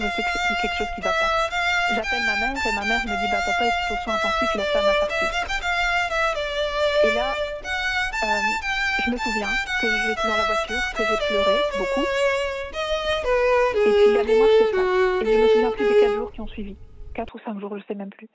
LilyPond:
\new Staff \with { instrumentName = "violin" } { \time 4/4 \tempo 4 = 118 f''2 e''4 f''4 | g''4 a''8 g''8 f''2 | e''4 d''4 e''8 f''16 g''16 f''4 | e''8 d''2~ d''8 fis''4 |
a''4 g''4 a''8 g''8 fis''4 | e''4 fis''8 e''8 d''4 cis''4~ | cis''4 dis''4 b'4 gis'4 | a'4 fis'4 a'4 gis'4 | }